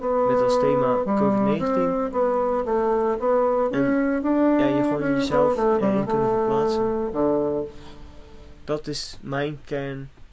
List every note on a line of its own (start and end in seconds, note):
0.00 1.05 B3
1.05 1.58 G3
1.58 2.11 C4
2.12 2.64 B3
2.65 3.17 A3
3.19 3.70 B3
3.70 4.22 C#4
4.22 4.99 D4
4.99 5.25 C#4
5.29 5.55 B3
5.55 5.80 A3
5.80 6.05 G3
6.05 7.11 A3
7.12 7.65 D3